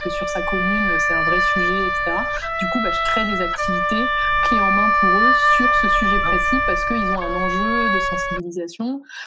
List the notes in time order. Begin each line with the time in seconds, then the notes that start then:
0.00 D5
2.41 E5
3.57 D5
7.19 C#5